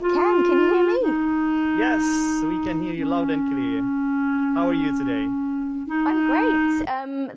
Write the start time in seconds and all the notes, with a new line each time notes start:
0.00 F4
0.99 D#4
2.95 C#4
5.87 D#4